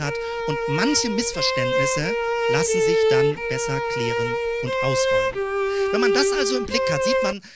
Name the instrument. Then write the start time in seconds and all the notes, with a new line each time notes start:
violin
0.02 A#4
1.34 C5
2.02 A#4
2.67 A4
3.35 A#4
4.65 C5
5.33 G4
6.69 C5